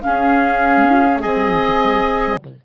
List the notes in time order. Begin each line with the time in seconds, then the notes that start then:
0.00 C#4 G#4 F5
1.19 C4 G#4 D#5 G#5